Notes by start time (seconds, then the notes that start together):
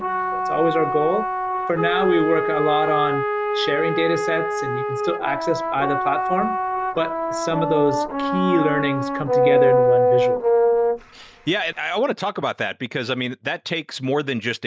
0.00 F#4
1.76 G#4
5.21 E4
5.80 F#4
6.95 E4
7.51 D4
8.10 C#4
9.25 B3
10.40 A#3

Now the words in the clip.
That's always our goal. For now, we work a lot on sharing data sets and you can still access either platform, but some of those key learnings come together in one visual. Yeah, I want to talk about that because I mean that takes more than just